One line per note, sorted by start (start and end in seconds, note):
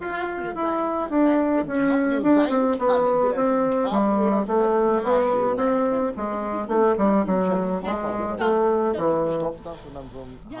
0.00 0.55 F4
0.55 1.10 E4
1.10 1.66 D4
1.67 2.22 C#4
2.22 2.49 D4
2.49 2.77 C4
2.78 3.34 B3
3.35 3.90 C4
3.90 4.46 G3
4.47 5.03 A3
5.03 5.56 B3
5.56 6.12 C4
6.16 6.67 G#3
6.67 6.95 A3
6.97 7.25 G3
7.26 7.82 F#3
7.85 8.38 G#3
8.38 8.94 A3
8.97 9.53 E3